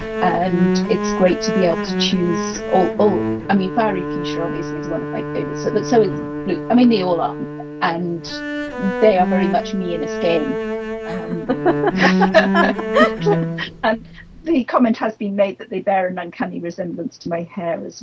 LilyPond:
\new Staff \with { instrumentName = "cello" } { \time 4/4 \tempo 4 = 141 a4 fis4 gis4 a4 | gis8 fis8 gis4 a4 a,4 | d1~ | d1~ |
d2.~ d8 d'8~ | d'8 b4 g4 a4.~ | a2. d4 | fis4 g4 a4 e4 | }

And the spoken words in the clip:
And it's great to be able to choose all, all I mean, Fiery Fuchsia obviously is one of my favourites, so, but so is mm. Blue. I mean, they all are. And they are very much me in a skein. Um, and the comment has been made that they bear an uncanny resemblance to my hair as